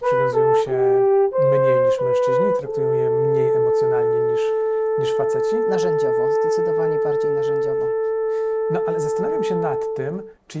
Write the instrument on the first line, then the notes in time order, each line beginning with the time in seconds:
horn
0.01 B4
0.33 A4
0.67 G4
1.32 C5
1.97 B4
2.64 A4